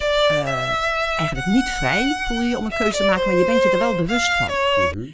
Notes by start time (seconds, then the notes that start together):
0.00 D5
0.46 E5
1.34 F#5
2.70 E5
2.93 D5
3.15 C5
4.08 F5
4.48 C#5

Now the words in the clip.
eh, eigenlijk niet vrij, voel je je om een keuze te maken, maar je bent je er wel bewust van. Mhm.